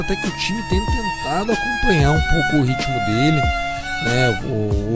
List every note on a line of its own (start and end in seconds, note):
0.00 0.29 G#5
0.29 1.45 A#5
1.47 2.03 G#5
2.03 2.62 F#5
2.67 3.82 F5
3.82 4.40 F#5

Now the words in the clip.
até que o time tem tentado acompanhar um pouco o ritmo dele, né? O,